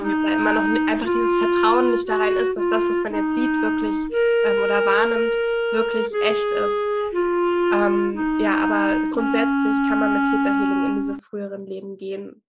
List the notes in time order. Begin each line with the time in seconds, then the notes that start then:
0.00 D#4
1.03 F4
2.04 F#4
2.55 F4
3.09 D#4
4.10 A#4
6.11 G#4
7.12 F4
8.13 D#4
9.13 C#4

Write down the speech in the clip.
ähm, da immer noch einfach dieses Vertrauen nicht da rein ist, dass das, was man jetzt sieht, wirklich ähm, oder wahrnimmt, wirklich echt ist. Ähm, ja, aber grundsätzlich kann man mit Theta Healing in diese früheren Leben gehen.